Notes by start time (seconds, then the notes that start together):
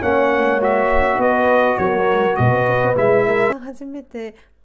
0.00 A#3 C#4 C#5 F#5
0.60 F#4 E5
1.18 B3 B4 D#5
1.78 F#3 A#4 C#5
2.36 B2 B4 D#5
2.95 G#3 E4 E5
3.26 A#4